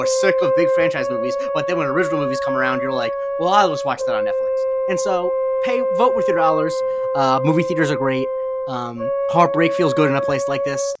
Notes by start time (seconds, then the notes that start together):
0.00 C5
0.94 C#5
3.97 C5
8.96 C#5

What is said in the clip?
are sick of big franchise movies, but then when original movies come around, you're like, well, I'll just watch that on Netflix. And so pay, vote with your dollars. Uh, movie theaters are great. Um, heartbreak feels good in a place like this.